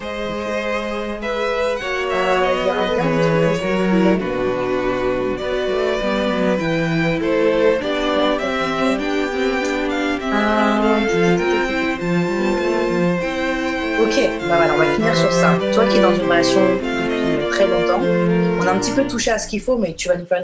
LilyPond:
<<
  \new Staff \with { instrumentName = "violin" } { \time 4/4 \tempo 4 = 100 dis''2 e''4 fis''8 e''8 | dis''4 cis''2 b'4~ | b'4 d''2 g''4 | c''4 d''4 e''4 g''4~ |
g''8 f''8 e''4 f''4 g''4 | a''2 g''2 | f''4 e''4 d''4 c''4 | f''8 dis''8 d''4 c''8 ais'4. | }
  \new Staff \with { instrumentName = "violin" } { \time 4/4 c''2 b'4 cis''4~ | cis''8 b'4. ais'4 fis'4~ | fis'4 b'2. | a'4 g'2.~ |
g'2 a'4 ais'8 c''8~ | c''1~ | c''8 b'8 c''4 b'4 g'4 | f'1 | }
  \new Staff \with { instrumentName = "viola" } { \time 4/4 gis'2. fis'4~ | fis'8 gis'16 a'16 gis'4 fis'8 e'8 d'4~ | d'4 fis'4 b4 e'4~ | e'4 d'4 c'4 d'8 c'8 |
d'4 c'4. f'4 e'8 | f'2 e'2 | f'4 g'4. f'8 e'4 | c'4 ais4 a4 d'4 | }
  \new Staff \with { instrumentName = "cello" } { \time 4/4 gis2. ais4 | b4 e4 fis4 b,4~ | b,4 b8 a8 g8 fis8 e4 | a4 b4 c'4 b4~ |
b4 c'4 a8 f8 c'4 | f8 g8 a8 f8 c'4 a4 | d4 e8 f8 g4 c4 | a4 ais4 f4 ais,4 | }
>>